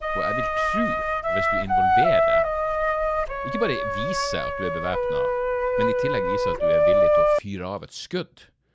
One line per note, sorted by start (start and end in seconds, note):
0.00 1.23 D#5
1.23 1.64 E5
1.67 2.03 F#5
2.03 2.43 E5
2.43 3.25 D#5
3.28 4.92 C#5
4.92 6.56 B4
6.59 7.39 D5